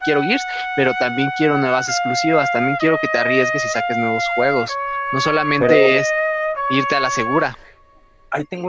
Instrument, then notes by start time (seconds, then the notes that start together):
trumpet
0.00 F#5
1.87 F5
2.80 D#5
3.74 F5
4.68 C#5
5.62 D#5
6.55 C#5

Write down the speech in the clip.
quiero Gears, pero también quiero nuevas exclusivas, también quiero que te arriesgues y saques nuevos juegos, no solamente pero, es irte a la segura. Ahí tengo